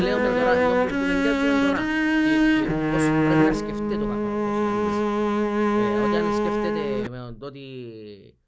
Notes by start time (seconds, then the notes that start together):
0.00 B3
0.89 C#4
1.76 D#4
2.68 D#3
3.52 G#3